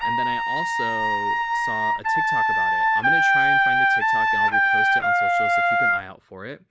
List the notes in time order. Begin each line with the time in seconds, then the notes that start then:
0.00 A#5
2.03 A5
3.02 G5
4.00 A5
4.51 G5
5.01 F5